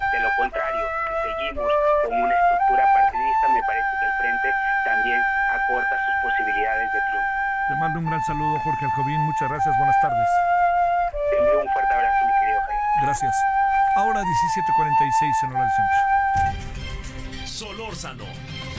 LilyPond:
\new Staff \with { instrumentName = "flute" } { \time 4/4 \tempo 4 = 116 g''4 e''2 d''4 | f''4 g''4 a''4 g''4~ | g''1~ | g''2.~ g''8 a''8~ |
a''2~ a''8 g''4 f''8~ | f''4. d''4 g''4.~ | g''8 gis''4 g''2 ais''8 | a''2 g''2 | }